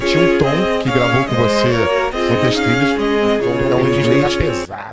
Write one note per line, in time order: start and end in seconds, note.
0.00 0.43 C#4
0.00 0.43 F4
0.00 0.85 G#4
0.00 0.42 C#5
0.42 0.85 C4
0.42 1.71 G#4
0.42 0.85 D#5
0.86 1.28 C#4
0.86 1.28 C#5
0.86 1.26 F5
1.26 1.69 G#3
1.26 1.73 C5
1.26 1.68 D#5
1.68 2.12 A#3
1.68 1.89 F4
1.68 2.13 A#4
1.68 2.11 C#5
1.89 2.10 F#4
2.12 2.53 C4
2.12 2.35 F4
2.12 4.65 G#4
2.12 2.54 D#5
2.35 2.77 D#4
2.53 2.95 C#4
2.53 2.97 F5
2.77 3.19 C#4
2.97 3.38 G#3
2.97 3.41 D#5
3.19 3.39 C4
3.38 4.23 C#3
3.38 4.65 F4
3.38 4.65 C#5
4.27 4.46 C#4
4.46 4.65 C4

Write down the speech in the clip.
tinha um Tom que gravou com você muitas trilhas. Um Tom que é um inglês. da pesada.